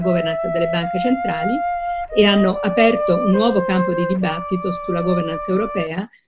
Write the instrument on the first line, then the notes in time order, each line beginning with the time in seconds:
flute
0.00 E5
0.80 F5
2.09 D#5
2.52 D5
3.33 C5
4.21 D5